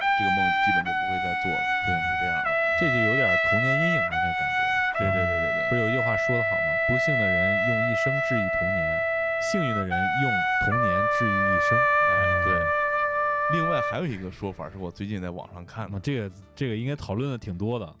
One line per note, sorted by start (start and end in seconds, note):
0.00 0.82 G5
0.85 2.45 F#5
2.45 4.09 E5
4.11 4.93 F#5
4.94 9.87 E5
9.90 10.71 F#5
10.71 14.00 D5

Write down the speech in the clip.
这个梦基本就不会再做了。对是这样的。这就有点童年阴影的那个感觉。对对对对对，不是有一句话说得好吗？不幸的人用一生治愈童年，幸运的人用童年治愈一生。哎对。另外还有一个说法是我最近在网上看的，这个这个应该讨论的挺多的。